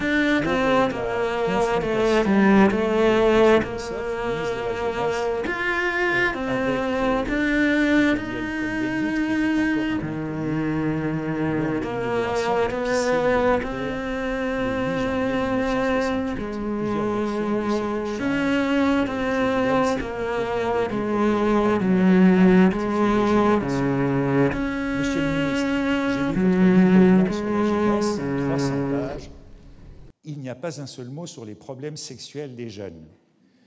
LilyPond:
\new Staff \with { instrumentName = "cello" } { \time 4/4 \tempo 4 = 66 d'8 c'8 ais4 a8 g8 a4 | ais2 f'4 c'4 | d'4 dis'2 dis4~ | dis4 ais4 b4 c'4~ |
c'2 gis2 | cis'4 c'4 ais4 gis4 | fis4 gis4 cis4 cis'4~ | cis'4 fis4 gis4 cis4 | }